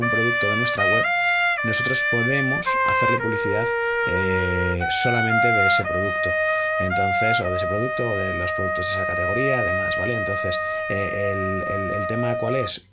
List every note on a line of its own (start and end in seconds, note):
0.01 0.77 D5
0.77 1.04 D#5
1.04 1.57 F5
1.57 2.63 D5
2.65 3.18 C5
3.19 4.78 A#4
4.79 5.30 F#5
5.30 5.83 F5
5.84 6.90 D#5
6.90 7.43 F5
7.43 12.74 D#5